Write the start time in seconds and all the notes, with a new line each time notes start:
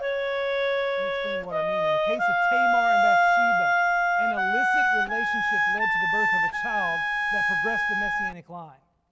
0.00 C#5
1.50 D#5
2.18 F5
4.35 F#5
5.08 G#5
5.78 A5
6.51 G#5